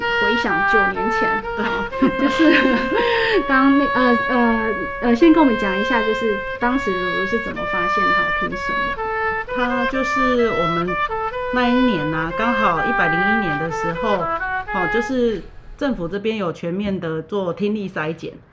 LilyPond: \new Staff \with { instrumentName = "oboe" } { \time 4/4 \tempo 4 = 127 ais'4 g'4 a'4 ais'4 | c''2. cis''4~ | cis''2. c''4~ | c''2 cis''2 |
d''2 cis''4 a'4 | b'8 c''8 d''4 e''4 d''8 a'8 | b'2 c''4 g'4~ | g'4 a'8 b'8 e'8 fis'8 gis'4 | }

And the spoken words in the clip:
回想九年前，对哦，就是当那呃呃呃，先跟我们讲一下，就是当时如如是怎么发现哈听损的？他就是我们那一年呐、刚好一百零一年的时候，好、就是政府这边有全面的做听力筛检，